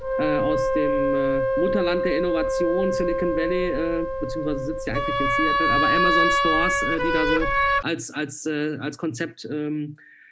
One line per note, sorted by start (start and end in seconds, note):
0.00 4.93 C5
4.93 6.98 C#5
6.98 7.39 B4
7.40 7.81 C#5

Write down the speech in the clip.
äh, aus dem äh, Mutterland der Innovation, Silicon Valley, äh, beziehungsweise sitzt ja eigentlich in Seattle, aber Amazon Stores, äh, die da so als, als, äh, als Konzept ähm,